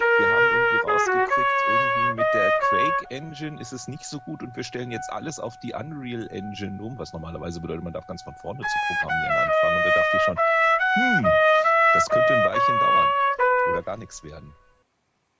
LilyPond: \new Staff \with { instrumentName = "trumpet" } { \time 4/4 \tempo 4 = 139 ais'2 gis'8 fis'8 cis''4~ | cis''4 dis''4 cis''4 fis''4~ | fis''1~ | fis''1~ |
fis''1 | gis''4 fis''8 e''8 dis''2 | e''4 fis''4 dis''4 e''4 | dis''4 cis''2 b'4 | }